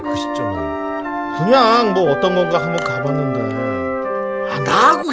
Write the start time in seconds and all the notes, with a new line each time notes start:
0.00 D4 F4 D5 A#5
0.53 G4 E5
1.03 F4 F5 A5
1.51 C4 E5
2.03 B3 G4 D5 G5
2.53 F5
3.04 C4 E5
3.54 C5
4.03 G3 D5
4.52 B4
4.79 F4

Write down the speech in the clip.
그 시점에. 그냥 뭐 어떤 건가 한번 가봤는데. 아 나하고